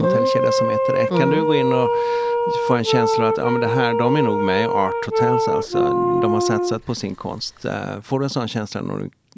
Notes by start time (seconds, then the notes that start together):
0.00 C5
1.11 A#4
2.83 A4
3.40 A#4
5.08 A4
5.68 F4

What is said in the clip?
hotellkedja som heter det. Kan mm. du gå in och få en känsla att ja, men det här, de är nog med i Art Hotels alltså. De har satsat på sin konst. Eh, får du en sån känsla när du